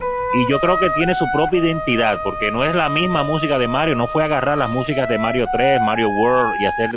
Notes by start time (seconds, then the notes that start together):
0.00 B4
0.50 D#5
1.00 F#5
1.52 D#5
4.90 E5
5.44 F#5
5.92 G#5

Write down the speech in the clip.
Y yo creo que tiene su propia identidad, porque no es la misma música de Mario, no fue agarrar las músicas de Mario 3, Mario World y hacerle